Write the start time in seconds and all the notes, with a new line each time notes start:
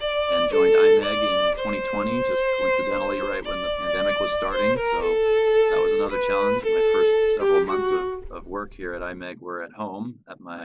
0.00 D5
0.51 A4
1.02 D5
1.56 C5
3.44 D5
4.51 C5
4.76 A#4
5.02 A4
6.09 B4
6.63 A4
7.40 G4
7.69 F#4